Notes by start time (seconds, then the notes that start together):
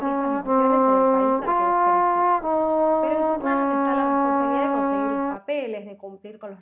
0.00 C#4
0.44 C4
1.45 F4
2.42 D#4
3.40 C#4